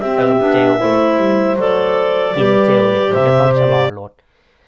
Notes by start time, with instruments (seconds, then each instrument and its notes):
0.00 double bass C4, clarinet C4 E5, horn G4
0.40 double bass B3, clarinet D4
0.77 double bass A3, clarinet E4, horn C5
1.17 double bass G3
1.56 double bass F#3, clarinet A4 D5
2.35 double bass G3, clarinet G4, horn B4
3.10 double bass C3, horn C5, clarinet E5
3.55 clarinet D5